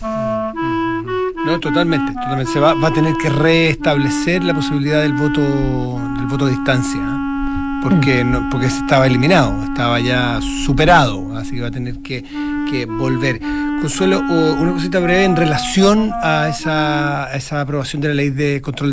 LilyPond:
\new Staff \with { instrumentName = "clarinet" } { \time 4/4 \tempo 4 = 112 a4 e'4 fis'8 e'8 d'8 cis'8 | b8 e'2~ e'8 d'4 | cis'4 d'2 cis'4~ | cis'1~ |
cis'1~ | cis'2. d'4 | e'4 d'4 cis'2 | b4. ais16 gis16 ais4 dis'4 | }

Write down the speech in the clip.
Mm, mm, mm, no, totalmente, totalmente. Se va, va a tener que restablecer la posibilidad del voto del voto a distancia. Porque, mm. no, porque estaba eliminado, estaba ya superado, así que va a tener que, volver. Consuelo, una cosita breve en relación a esa, esa aprobación de la ley de control